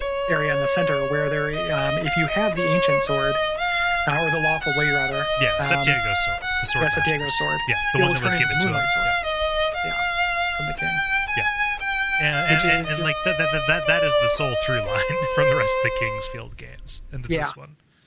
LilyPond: \new Staff \with { instrumentName = "violin" } { \time 4/4 \tempo 4 = 117 cis''2. dis''4 | f''8 dis''8 cis''4 dis''4 f''4 | gis''4 fis''4 dis''4 f''4~ | f''8 fis''8 gis''4 ais''4 gis''4 |
fis''4 f''4 dis''4 f''4~ | f''4 g''4 gis''4 g''4 | f''4 dis''2 d''4 | dis''4 c''2. | }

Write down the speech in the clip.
area in the center where there, um, if you have the ancient sword uh, or the lawful blade rather, Yeah, um, sword, the sword. yeah, master's. sword. Yeah, the It one that was given the to him. Sword. Yeah, yeah, from the king. yeah. And and, and, and like that, that that that that is the sole through line from the rest of the King's Field games into Yeah. this one.